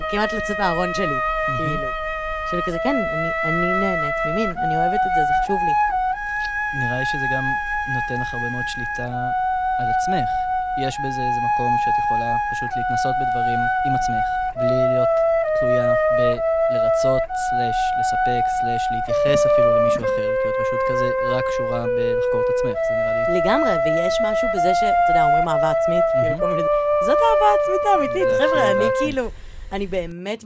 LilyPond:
\new Staff \with { instrumentName = "flute" } { \time 4/4 \tempo 4 = 66 dis''2. e''4~ | e''4 fis''4 gis''8 fis''16 gis''4~ gis''16~ | gis''2 fis''2 | gis''2 fis''2 |
e''4 dis''4 e''4 fis''4~ | fis''4 d''4 c''2 | b'4 e''2 f''4 | e''4 d''2 c''4 | }